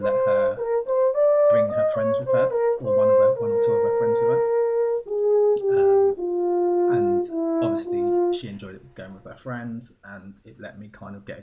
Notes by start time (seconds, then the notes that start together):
0.00 C5
0.57 A#4
0.86 C5
1.14 D5
1.68 D#5
1.94 C#5
2.25 C5
2.50 A#4
2.83 C5
3.36 A#4
5.06 G#4
5.59 G4
6.17 F4
7.28 E4
7.85 F4